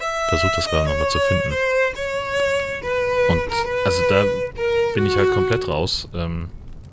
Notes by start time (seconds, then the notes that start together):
0.00 E5
0.65 D#5
0.86 C#5
1.50 C5
1.95 C#5
2.82 B4
3.49 A#4
3.65 B4
4.56 A#4
4.96 F#4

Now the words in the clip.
Versucht das gerade nochmal zu finden. Und also da bin ich halt komplett raus. Ähm,